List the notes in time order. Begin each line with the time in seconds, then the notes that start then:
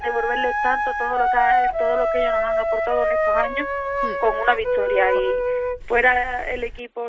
0.00 G#5
1.13 F#5
1.72 E5
2.88 D#5
3.42 C#5
4.63 B4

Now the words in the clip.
devolverles tanto todo lo que todo lo que ellos nos han aportado en estos años Hmm. con una victoria y fuera el equipo